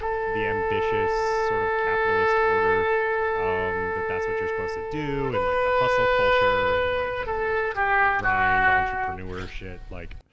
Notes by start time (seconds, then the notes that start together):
0.00 A4
5.32 B4
7.26 A4
7.75 G4
8.23 F#4